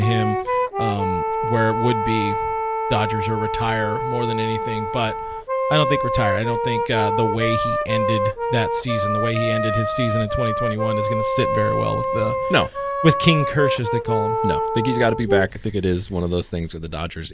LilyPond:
\new Staff \with { instrumentName = "saxophone" } { \time 4/4 \tempo 4 = 124 fis'4 b'8 g'8 a'2~ | a'1~ | a'2.~ a'16 c''8.~ | c''4~ c''16 ais'4 a'4 d''8.~ |
d''16 c''4 ais'4 d''4 dis''8.~ | dis''4~ dis''16 d''4 c''4.~ c''16~ | c''2~ c''16 cis''4.~ cis''16 | c''8 ais'8 a'2~ a'8 g'8 | }